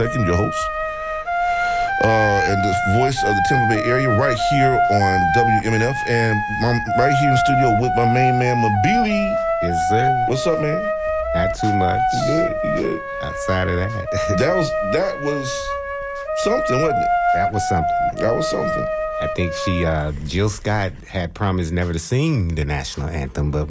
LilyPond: \new Staff \with { instrumentName = "flute" } { \time 4/4 \tempo 4 = 96 dis''2 f''4 g''4 | f''4 g''4 dis''4 f''4 | g''4 gis''2 f''4~ | f''8 fis''4 gis''8 fis''8 e''4 fis''8~ |
fis''8 dis''4. e''8 fis''4 e''8 | dis''8 cis''2 dis''4. | cis''2 dis''4 f''4 | fis''8 f''8 dis''2 cis''4 | }